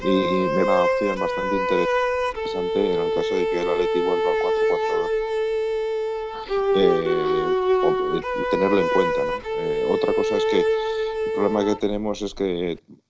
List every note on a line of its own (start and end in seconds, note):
0.00 1.16 C5
1.16 2.34 B4
2.34 6.46 A4
6.48 7.05 G4
7.05 8.22 F#4
8.22 9.40 B4
9.43 11.79 A4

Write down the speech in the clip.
Y me una opción bastante interesante interesante en el caso de que el Atleti vuelva al 4-4-2. Eh, eh, tenerlo en cuenta. ¿no? Eh, otra cosa es que el problema que tenemos es que